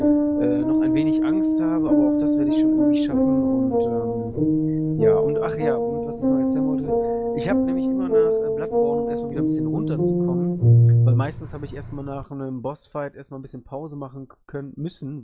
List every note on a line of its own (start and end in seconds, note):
0.00 0.61 D4
0.61 1.86 D#4
1.87 2.47 D4
2.47 2.78 D#4
2.78 3.09 D4
3.12 3.70 C4
3.70 4.33 A#3
4.37 4.99 D#3
4.99 5.59 A3
5.59 6.21 A#3
6.21 6.84 C4
6.87 7.49 A#3
7.49 8.09 C4
8.09 8.71 A3
8.71 9.34 A#3
9.34 9.96 D#3
9.97 10.60 F3
10.61 11.23 A#2